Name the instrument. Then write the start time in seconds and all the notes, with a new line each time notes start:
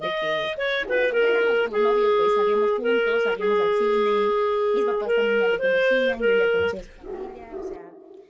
clarinet
0.00 D#5
0.57 C#5
0.88 B4
1.12 A#4
1.71 G#4
2.81 A#4
3.38 G#4
5.05 A#4
5.58 C5
6.19 A#4